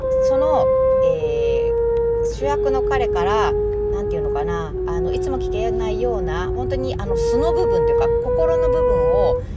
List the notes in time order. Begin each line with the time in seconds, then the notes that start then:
0.00 C5
1.19 A#4
2.38 G#4
4.70 F#4
7.05 A#4
8.22 B4